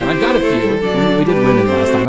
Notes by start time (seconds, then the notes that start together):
0.00 C4 E4 G4 C5
0.20 B3
0.40 A3 A4
0.61 G3
0.81 F#3 D4 D5
1.23 G3 G4 B4
1.65 A3 C4 C5
1.87 F#4